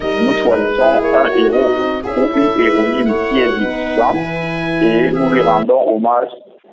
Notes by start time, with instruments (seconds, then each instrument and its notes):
0.00 tuba G3, horn D#4, viola A#4, oboe D#5
0.50 tuba G#3, oboe B4
0.79 horn E4, viola G#4
1.00 tuba A#3, oboe C#5
1.28 viola F#4, horn F#4
1.51 tuba B3, horn D#4, oboe D#5
1.78 tuba C4
2.03 tuba C#4, horn E4, viola G#4, oboe E5
2.33 viola A4
2.57 tuba G#3, viola B4
3.04 tuba A3, viola C#5, oboe F#5
3.58 tuba B3, horn D#4, viola B4
4.10 tuba E3, horn E4, oboe G#5
5.11 horn B3, viola G#4, oboe E5